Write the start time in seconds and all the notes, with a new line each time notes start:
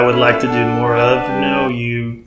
0.00 C#4 E4 A4 E5
0.43 D4 F#5
0.86 B3 B4
1.27 G3 G5